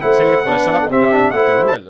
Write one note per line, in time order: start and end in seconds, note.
0.00 0.47 A3
0.00 0.44 E4
0.00 0.45 C5
0.00 0.90 F#5
0.45 0.89 B3
0.45 0.89 D4
0.45 0.79 B4
0.80 0.90 A4
0.89 1.32 C4
0.89 1.11 C4
0.89 1.34 G4
0.89 1.30 E5
1.11 1.33 D4
1.30 1.76 A3
1.30 1.76 E4
1.30 1.76 C5
1.30 1.64 F#5
1.67 1.76 A5